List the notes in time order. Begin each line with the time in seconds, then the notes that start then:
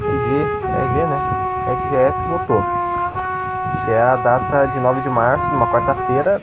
0.00 G#4
0.61 F#4
2.48 F4
3.14 F#4
5.33 F4
5.96 F#4